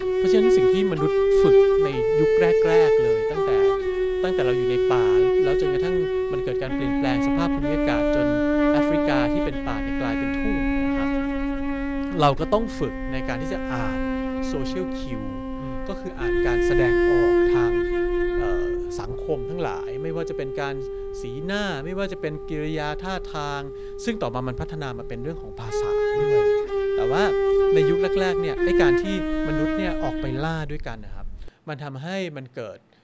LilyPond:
\new Staff \with { instrumentName = "viola" } { \time 4/4 \tempo 4 = 63 fis'4 g'4 a'4. g'8 | fis'2. cis'4 | d'2 cis'2~ | cis'4 c'2.~ |
c'4 f'2. | g'1~ | g'2. gis'4 | g'2 f'8 dis'4. | }